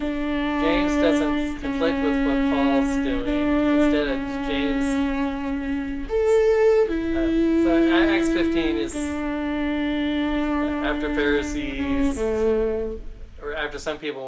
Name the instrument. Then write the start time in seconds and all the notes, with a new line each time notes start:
viola
0.00 D4
1.62 C#4
3.25 D4
4.05 C#4
6.09 A4
6.88 E4
8.92 D4
11.77 C#4
12.16 A3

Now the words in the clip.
James doesn't conflict with what Paul's doing. Instead, James. Um, so Acts 15 is after Pharisees, or after some people